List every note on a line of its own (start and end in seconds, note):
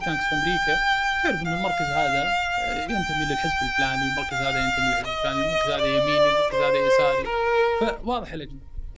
0.00 1.44 G5
1.44 2.88 F5
2.88 4.30 G5
4.30 5.03 F5
5.04 5.77 D#5
5.78 6.50 D5
6.51 7.23 C5
7.24 7.96 A#4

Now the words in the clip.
تانكس في أمريكا تعرف إنه المركز هذا ينتمي للحزب الفلاني، المركز هذا ينتمي للحزب الفلاني، المركز هذا يميني، المركز هذا يساري. فواضح الاجنده.